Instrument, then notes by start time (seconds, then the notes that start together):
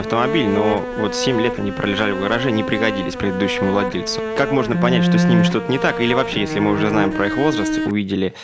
cello
0.00 A3
0.78 B3
1.57 C4
3.13 B3
3.92 A3
4.72 F3
5.53 A#3
6.35 D#3
7.11 D#4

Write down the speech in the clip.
автомобиль, но вот 7 лет они пролежали в гараже, не пригодились предыдущему владельцу. Как можно понять, что с ними что-то не так? Или вообще, если мы уже знаем про их возраст, увидели,